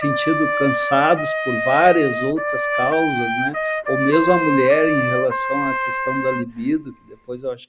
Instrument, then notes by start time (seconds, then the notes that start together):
trumpet
0.00 D5
1.16 D#5
2.36 D5
2.91 G5
3.53 D#5
3.85 D5
4.12 C5
4.69 D5
5.30 C5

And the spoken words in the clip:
sentindo cansados por várias outras causas, né? Ou mesmo a mulher em relação à questão da libido, que depois eu acho